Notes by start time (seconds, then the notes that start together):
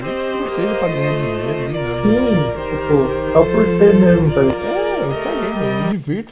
0.00 C4 G4 C5 D#5
0.47 A#3
0.85 A3 F4
1.69 A#3 A#4 D5
2.56 D#3 G4 C5
3.39 F3 F4 A4
4.24 A#3 A#4 D5
5.08 A3 G4 D#5
5.53 G3